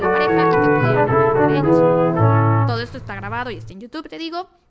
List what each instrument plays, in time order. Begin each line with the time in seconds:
0.00 tuba F#3, trombone F#4, horn A4, trumpet D5
0.27 tuba E3, trumpet C#5
0.52 tuba D3, trumpet B4
0.80 tuba B2, trombone E4
0.86 horn G#4
0.95 trombone D4
1.07 tuba C#3, trombone E4, trumpet A4, horn A4
1.34 tuba D3, trombone D4, trumpet F#4
1.51 trombone C#4
1.62 tuba E3, trombone B3, horn E4, trumpet G#4
2.15 tuba A2, trombone C#4, trumpet A4